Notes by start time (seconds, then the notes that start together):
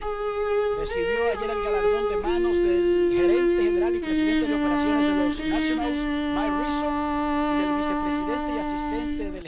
0.01 G#4
0.90 A#4
1.34 G#4
2.24 F4
4.02 D#4
4.45 D4
5.38 D#4
5.81 D4